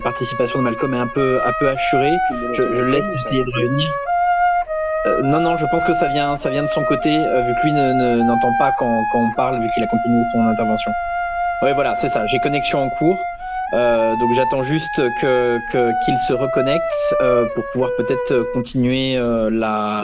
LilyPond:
\new Staff \with { instrumentName = "flute" } { \time 4/4 \tempo 4 = 103 cis''2 dis''4 f''8 fis''8 | dis''2 cis''4 f''4 | dis''4 f''2 dis''4 | f''2 g''4 gis''4 |
f''1~ | f''2. fis''8 gis''8 | a''4 gis''2 fis''4 | e''4 d''4 cis''8 b'4. | }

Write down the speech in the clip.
participation de Malcolm est un peu, un peu assurée. Je, laisse essayer de revenir. Euh, non, non, je pense que ça vient, ça vient de son côté, euh, vu que lui n'entend pas quand, quand, on parle, vu qu'il a continué son intervention. Oui, voilà, c'est ça. J'ai connexion en cours. Euh, donc j'attends juste que qu'il se reconnecte pour pouvoir peut-être continuer la